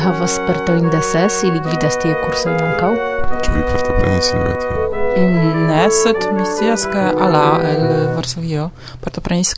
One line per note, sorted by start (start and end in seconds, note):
0.00 1.65 F#3
0.00 0.83 C#4
0.00 1.62 A#4
0.00 0.81 F#5
0.81 2.44 F#4
0.81 1.64 C#5
1.62 2.03 B3
1.62 2.85 B4
1.62 2.45 D#5
2.03 2.65 A#3
2.44 2.85 G#4
2.44 2.84 F5
2.67 2.86 G#3
2.84 3.27 A#3
2.84 4.91 F#4
2.84 3.26 C#5
2.84 3.25 F#5
3.29 4.74 B3
3.29 5.34 B4
3.29 4.91 D#5
4.74 4.90 A3
4.90 5.11 G#3
4.90 5.32 B3
4.90 5.52 E5
5.13 5.33 F#3
5.33 5.74 E3
5.33 6.15 E4
5.33 5.53 A4
5.52 5.74 G#4
5.52 5.73 D5
5.74 6.16 A3
5.74 6.77 A4
5.74 6.13 C#5
6.13 6.57 F#3
6.13 6.79 D4
6.13 6.33 D5
6.35 6.56 C#5
6.56 6.98 G3
6.56 7.17 B4
6.80 6.99 E4
6.80 7.00 G4
6.99 7.39 D#3
6.99 8.23 B3
6.99 7.62 F#4
7.17 7.37 A4
7.39 7.80 E3
7.39 7.81 G4
7.62 8.03 E4
7.81 8.22 B2
7.81 8.22 F#4
8.03 8.23 D#4